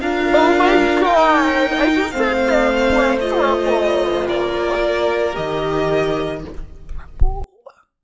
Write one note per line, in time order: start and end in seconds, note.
0.00 1.07 D4
0.00 1.08 F4
0.00 2.12 A#4
0.00 1.04 F5
1.04 2.14 D#4
1.04 2.13 D#4
1.04 2.10 G5
2.10 4.28 A3
2.10 3.20 C4
2.10 4.25 C5
2.10 3.17 F5
3.20 5.32 F4
3.20 4.27 D#5
4.25 5.35 A#3
4.25 6.40 A#4
4.25 5.35 D5
5.32 6.44 D#3
5.32 6.39 G4
5.32 6.42 D#5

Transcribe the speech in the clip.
wow. Oh my god. I just said that black thruple. Wow. That black thruple.